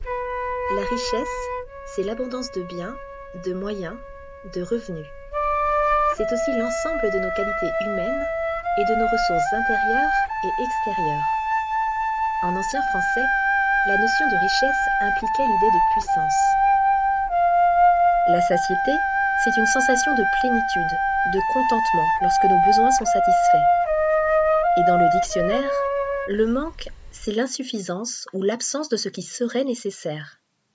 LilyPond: \new Staff \with { instrumentName = "flute" } { \time 4/4 \tempo 4 = 73 b'2 cis''2~ | cis''2~ cis''8 d''4 e''8~ | e''2~ e''8 f''4 g''8~ | g''8 a''2. g''8~ |
g''2~ g''8 a''4 g''8~ | g''4 f''4. g''4.~ | g''2 a''4 g''4 | f''4 dis''4 f''8. dis''16 cis''4 | }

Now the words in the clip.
La richesse, c'est l'abondance de biens, de moyens, de revenus. C'est aussi l'ensemble de nos qualités humaines et de nos ressources intérieures et extérieures. En ancien français, la notion de richesse impliquait l'idée de puissance. La satiété, c'est une sensation de plénitude, de contentement lorsque nos besoins sont satisfaits. Et dans le dictionnaire, le manque, c'est l'insuffisance ou l'absence de ce qui serait nécessaire.